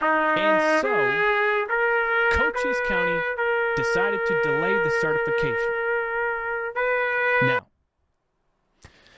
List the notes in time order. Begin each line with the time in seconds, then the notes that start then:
0.01 D#4
0.83 G#4
1.69 A#4
2.54 B4
3.37 A#4
6.75 B4